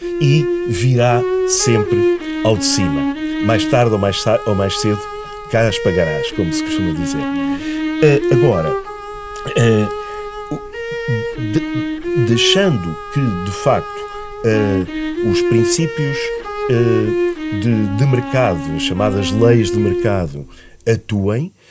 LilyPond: \new Staff \with { instrumentName = "viola" } { \time 4/4 \tempo 4 = 95 f'4. fis'4 gis'8 f'8 dis'8 | cis'4 dis'4 gis'2~ | gis'4 ais'4 dis'4 cis'4 | dis'4 f'8 g'8 gis'2~ |
gis'4 ais'4 dis'4 f'8 fis'8 | gis'2. cis'8 dis'8 | f'4 ais'4 gis'8 fis'8 f'8 dis'8 | cis'2 c'4 f'4 | }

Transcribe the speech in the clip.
e virá sempre ao de cima. Mais tarde ou mais, ou mais cedo, cá as pagarás, como se costuma dizer. Uh, agora, uh, de, deixando que, de facto, uh, os princípios de, de mercado, as chamadas leis de mercado, atuem,